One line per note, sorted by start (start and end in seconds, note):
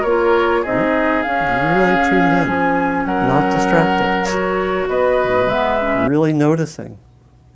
0.00 0.64 A#3
0.00 0.61 A#4
0.00 0.63 C#5
0.06 0.65 F4
0.61 1.25 C4
0.61 1.24 D#4
0.61 3.04 G#4
0.61 1.22 D#5
1.22 4.27 C#4
1.22 2.47 C#4
1.22 2.43 F5
2.46 3.05 F3
2.46 3.05 G#5
3.05 4.87 F#3
3.05 4.89 A#4
3.05 4.25 F#5
4.25 5.48 F#4
4.25 4.86 C#5
4.87 5.45 B3
4.87 6.08 B4
4.87 5.49 D#5
5.45 6.06 G#3
5.45 5.79 B3
5.45 6.08 E5
5.80 6.08 C#4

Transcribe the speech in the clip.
Right? Really tuned in, not distracted. You know, really noticing,